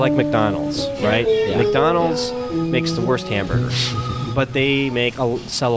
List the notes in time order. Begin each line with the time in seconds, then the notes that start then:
0.00 D4
0.77 C#4
0.99 B3
1.22 A3
1.49 G#3
1.73 A#3
2.00 B3
2.49 E3
2.99 F#3
3.51 B2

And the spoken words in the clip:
like McDonald's, right? yeah, McDonald's makes the worst hamburgers, but they make a, sell